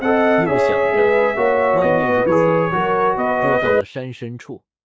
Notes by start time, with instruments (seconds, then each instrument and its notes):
0.00 tuba C4, trombone A4, horn D#5, trumpet F#5
0.46 tuba C#4, trombone G#4, horn C#5, trumpet E5
0.92 tuba G#3, horn B4
1.35 tuba A#3, trombone F#4, horn C#5
1.81 tuba B3, trumpet D#5
2.02 horn B4
2.26 tuba E3, trombone G#4, trumpet C#5
2.72 tuba F#3, trombone F#4, horn A#4
3.16 tuba B3, horn B4, trumpet D#5
3.40 horn C#5
3.51 horn B4
3.62 tuba G#3, trombone B4, horn D#5